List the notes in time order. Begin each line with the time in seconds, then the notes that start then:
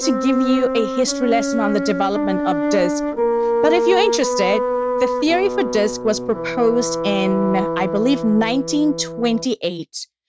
0.00 C4
1.05 C#4
2.12 D4
3.15 A#3
4.20 B3
5.25 B2
6.32 E3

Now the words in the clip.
to give you a history lesson on the development of DISC, but if you're interested, the theory for DISC was proposed in, I believe, 1928